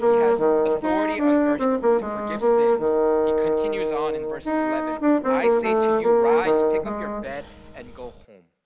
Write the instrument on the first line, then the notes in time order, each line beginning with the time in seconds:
bassoon
0.00 A#3
0.38 D#3
0.82 D#4
1.18 D4
1.58 C4
1.82 A#3
2.00 G#3
2.40 A#3
2.78 D#3
4.45 D#4
5.00 D4
5.23 C4
5.41 A#3
5.62 A3
6.02 A#3
6.43 D#3
6.83 G#3